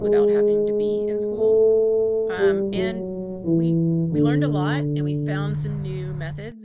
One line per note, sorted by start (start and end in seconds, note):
0.00 1.37 G#3
1.37 2.38 A3
2.38 2.72 G3
2.74 3.43 F#3
3.44 4.11 E3
4.11 5.49 D3